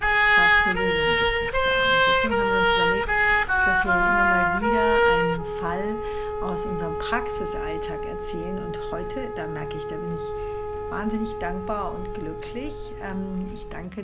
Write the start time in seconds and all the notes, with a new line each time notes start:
0.01 G#4
0.75 A#4
1.53 C5
2.29 A#4
3.07 G#4
3.48 F#4
3.85 F4
4.61 A#4
5.37 G#4